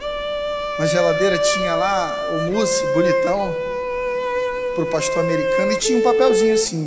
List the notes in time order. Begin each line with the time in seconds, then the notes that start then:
0.00 D5
2.52 C5
3.38 B4
4.97 C5
5.83 A4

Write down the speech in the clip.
na geladeira, tinha lá o mousse bonitão para o pastor americano e tinha um papelzinho assim,